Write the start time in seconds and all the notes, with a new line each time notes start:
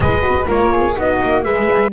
0.00 G#3 G#4 B4 D#5
0.22 F#4
0.47 A#3 F4 A#4 C#5
0.72 G#4
0.95 B3 D#4 F#4 D#5
1.22 A#3
1.43 G#3 G#4 B4 E5